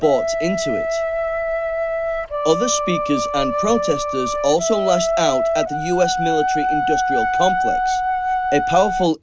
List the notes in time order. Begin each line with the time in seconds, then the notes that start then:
0.00 E5
2.29 D5
4.56 E5
5.65 F#5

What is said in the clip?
bought into it. Other speakers and protesters also lashed out at the US military industrial complex, a powerful